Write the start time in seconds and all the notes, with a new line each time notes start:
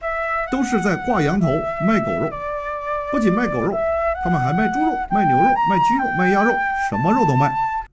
0.01 E5
0.46 F#5
1.40 E5
2.30 D5
3.71 E5
4.14 F#5
5.09 G5
5.55 A#5
5.98 G5
6.91 A5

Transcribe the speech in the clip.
都是在挂羊头卖狗肉。不仅卖狗肉，他们还卖猪肉、卖牛肉、卖鸡肉、卖鸭肉，什么肉都卖。